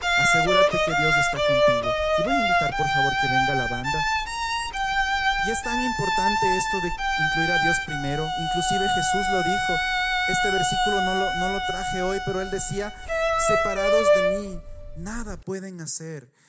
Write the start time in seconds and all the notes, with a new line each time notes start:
0.02 F5
0.46 D5
0.71 D#5
0.89 F5
1.36 D5
1.83 D#5
2.27 F5
2.71 G5
3.83 A5
4.25 A#5
4.73 G5
5.62 A5
6.97 G5
7.87 F#5
13.08 E5
13.75 D5